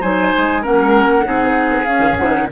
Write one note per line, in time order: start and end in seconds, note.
0.00 0.33 F#3
0.00 0.62 D#4
0.00 0.61 C5
0.00 0.63 G#5
0.37 0.65 G#3
0.62 1.27 A#3
0.62 1.23 C#4
0.62 1.23 A#4
0.62 1.84 F#5
1.23 1.86 C4
1.23 1.84 D#4
1.23 2.48 G#4
1.84 2.16 C#4
1.84 2.47 C#4
1.84 2.15 F5
2.17 2.48 D#4
2.17 2.47 F#5